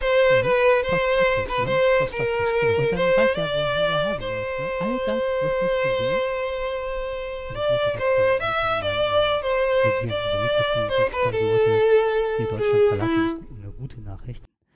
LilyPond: \new Staff \with { instrumentName = "violin" } { \time 4/4 \tempo 4 = 143 c''4 b'4 c''4. b'8 | c''4 ais'2 c''4 | d''2 c''2~ | c''1~ |
c''2 d''4 c''4 | e''4 d''4. c''4. | d''2 c''8 b'8 a'4~ | a'2 gis'4 e'4 | }